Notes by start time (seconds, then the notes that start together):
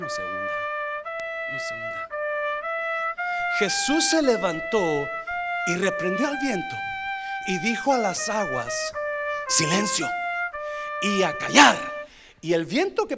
0.00 D5
1.04 E5
2.10 D5
2.62 E5
3.17 F5
3.67 G5
4.22 E5
5.26 F5
5.81 D5
6.31 G5
7.89 F5
8.17 D#5
8.38 D5
8.66 D#5
8.94 D5
9.46 C5
10.00 F5
10.52 D5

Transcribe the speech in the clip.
no se hunda. No se hunda. Jesús se levantó y reprendió al viento y dijo a las aguas, silencio y a callar. ¿Y el viento qué